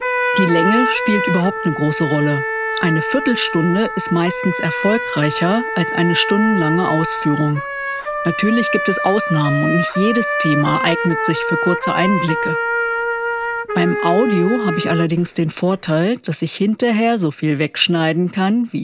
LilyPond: \new Staff \with { instrumentName = "trumpet" } { \time 4/4 \tempo 4 = 127 b'4 a'4 b'4 a'4~ | a'1~ | a'4 b'2 a'4~ | a'1 |
cis''4 d''2. | dis''4 d''4. c''8 ais'8 a'8 | ais'4 c''4 ais'2~ | ais'4 gis'2. | }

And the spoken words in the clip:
Die Länge spielt überhaupt eine große Rolle. Eine Viertelstunde ist meistens erfolgreicher als eine stundenlange Ausführung. Natürlich gibt es Ausnahmen und nicht jedes Thema eignet sich für kurze Einblicke. Beim Audio habe ich allerdings den Vorteil, dass ich hinterher so viel wegschneiden kann, wie